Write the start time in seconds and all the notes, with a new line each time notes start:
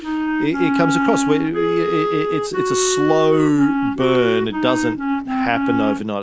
0.00 D#4
0.49 C#4
1.51 G#4
2.50 F#4
3.55 C#4
3.96 F#4
4.50 D#4
4.95 C#4
5.25 C4
5.49 C#4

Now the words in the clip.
it, it comes across. Where it, it, it's it's a slow burn. It doesn't happen overnight.